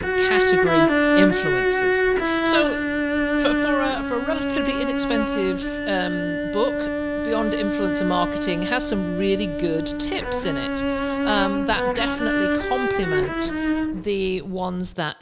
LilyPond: \new Staff \with { instrumentName = "cello" } { \time 4/4 \tempo 4 = 138 fis'4. e'8 d'4 fis'4~ | fis'4 e'4 d'2~ | d'4 cis'2.~ | cis'4 d'2.~ |
d'1~ | d'2.~ d'8 b8 | cis'2. b8 cis'8 | d'4 g'4 fis'8 e'8 dis'4 | }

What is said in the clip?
category influences. So, for, for, a, for a relatively inexpensive um, book, Beyond Influencer Marketing has some really good tips in it um, that definitely complement the ones that